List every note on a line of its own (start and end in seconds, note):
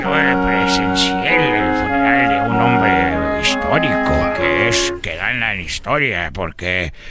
0.00 1.26 F#3
0.00 1.24 C#4
0.00 1.27 A#4
0.00 1.87 F#5
1.25 1.57 B3
1.25 1.87 D#4
1.25 2.50 G#4
1.57 1.86 C4
1.86 2.48 C#4
1.86 3.42 C#4
1.86 2.49 F5
2.48 3.10 F#3
2.48 3.11 A#4
2.48 3.09 F#5
3.09 4.33 G#3
3.09 4.96 G#4
3.09 3.40 D#5
3.44 3.59 C4
3.44 3.73 C#5
3.59 3.73 A#3
3.73 4.34 C4
3.73 4.35 D#5
4.33 4.95 C#3
4.33 4.99 F4
4.33 4.97 C#5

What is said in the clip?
Yo presencié el, funeral de un hombre histórico que es que da en historia porque